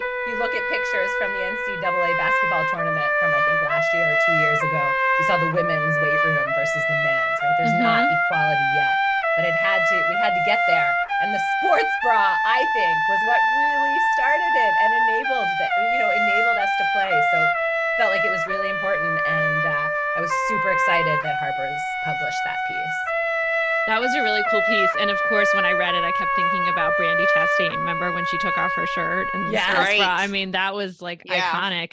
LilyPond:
\new Staff \with { instrumentName = "trumpet" } { \time 4/4 \tempo 4 = 65 b'2 c''4 d''4 | e''4 c''4 d''4 e''4 | f''4 g''4 e''4 f''4 | g''4 a''2.~ |
a''8 g''8 f''4 g''8 f''8 e''4 | d''2 c''4 fis''4~ | fis''4 e''4 fis''8 e''8 d''4 | cis''4 d''4 cis''2 | }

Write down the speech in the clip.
If you look at pictures from the ncaa basketball tournament from i think last year or two years ago you saw the women's weight room versus the men's right? There's not equality yet but it had to we had to get there. And the sports bra i think was what really started it and enabled that you know enabled us to play. So felt like it was really important and uh, i was super excited that harper's published that piece That was a really cool piece. And of course, when I read it, I kept thinking about Brandi Chastain. Remember when she took off her shirt and the Yeah. sports Right. bra? I mean, that was like Yeah, iconic.